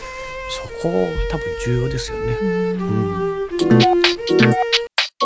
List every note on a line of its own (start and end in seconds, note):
0.00 0.68 C5
0.68 2.06 A#4
2.06 2.76 A4
2.78 3.48 G4
3.50 4.17 F4
4.17 4.87 A#4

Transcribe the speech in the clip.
そこが多分重要ですよね。うん、